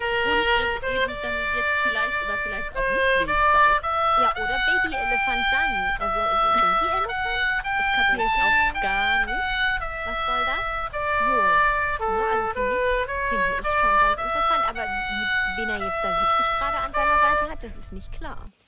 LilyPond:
\new Staff \with { instrumentName = "oboe" } { \time 4/4 \tempo 4 = 110 ais'4. c''8 d''2~ | d''4 c''4 d''4 e''4 | fis''4 g''2 e''4~ | e''4 fis''4 g''4 a''4 |
g''4 fis''4 e''2 | d''2 a'4 b'4 | cis''4 d''4 e''4 fis''4~ | fis''4 e''2 d''4 | }